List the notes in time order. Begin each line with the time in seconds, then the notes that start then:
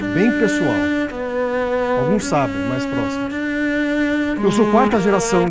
0.00 D4
1.10 B3
2.21 C#4
3.30 D4
4.37 G#3
4.94 A#3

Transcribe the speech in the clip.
bem pessoal. Alguns sabem, mais próximos. Eu sou quarta geração